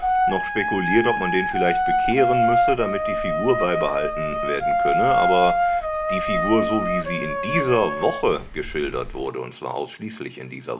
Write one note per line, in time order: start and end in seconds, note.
0.00 0.29 F#5
0.29 1.52 G#5
1.52 2.13 F#5
2.15 2.76 F5
2.77 4.59 D#5
4.59 5.81 F5
5.81 7.03 D#5
7.04 8.26 C#5